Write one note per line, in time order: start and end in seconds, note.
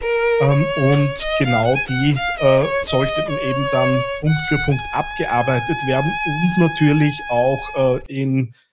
0.01 0.49 A#4
0.49 1.19 C#5
1.19 1.43 D#5
1.43 1.64 F5
1.64 1.75 F#5
1.75 1.86 G#5
1.87 2.11 F#5
2.15 2.37 F5
2.37 2.60 D#5
2.62 2.85 C#5
2.87 3.27 D#5
3.27 4.22 C#5
4.26 4.70 F#5
4.70 8.01 G#5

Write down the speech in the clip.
Ähm, und genau die äh, sollten eben dann Punkt für Punkt abgearbeitet werden und natürlich auch äh, in